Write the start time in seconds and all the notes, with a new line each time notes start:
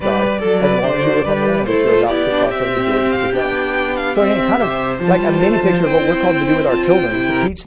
0.00 G3 G4 B4 D5
0.39 F#3 A4
0.61 B4
0.82 D3 G4 C5
1.01 F#4
1.24 G3 G4 B4
1.64 A3 E4 A4 C5
1.89 F4
2.07 B3 E4 G4 D5
2.30 D4
2.49 C4 E5
3.11 F5
3.32 B3 D4 G5
3.96 F5
4.15 C4 E5
4.59 C3 G4 C5
4.99 F3 F4 A5
5.18 G3
5.43 A3
5.63 F3
5.83 C4 E4 G5
6.67 F4 A5
6.86 G5
7.08 C3 E4
7.27 A#4